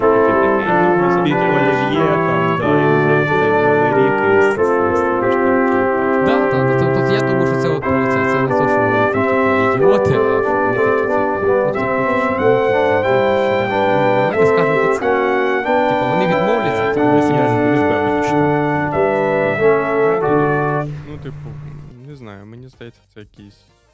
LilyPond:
<<
  \new Staff \with { instrumentName = "trumpet" } { \time 4/4 \tempo 4 = 92 a'2 b'4 cis''4 | d''2 ais'4 a'4 | g'1 | c''4 d''4 e''4 d''4~ |
d''2 e''4 fis''4 | g''2 e''4 fis''4 | g''2 fis''2~ | fis''4 e''2 d''4 | }
  \new Staff \with { instrumentName = "horn" } { \time 4/4 e'4 f'4 g'2 | fis'4 a'4 g'4 f'4~ | f'4 e'8 d'8 e'2 | g'1~ |
g'2. c''4~ | c''4 b'4 a'8 g'8 fis'4 | b'4. a'2~ a'8~ | a'4 b'4 a'2 | }
  \new Staff \with { instrumentName = "trombone" } { \time 4/4 c'4 d'8 cis'8 d'4 e'4 | a4 d'2 c'4~ | c'1 | e'4 d'4 c'4 b8 c'8 |
d'8 c'8 d'8 b8 c'4. d'8 | e'4 d'4 c'4 cis'4 | d'4 e'4 d'2~ | d'2 cis'4 fis'4 | }
  \new Staff \with { instrumentName = "tuba" } { \time 4/4 a8 g8 f4. g8 e4 | d4 fis4 g4 a8 ais8 | c'2 c2 | c'4 b4 c'4 g8 a8 |
b8 a8 b8 g8 c'8 b8 a4 | g2 a4 ais4 | b4 cis'4 d'2 | d4 g4 a4 d4 | }
>>